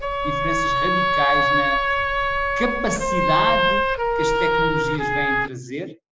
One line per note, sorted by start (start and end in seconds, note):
0.00 2.99 C#5
2.99 3.98 C5
3.98 4.98 A#4
4.98 5.48 G#4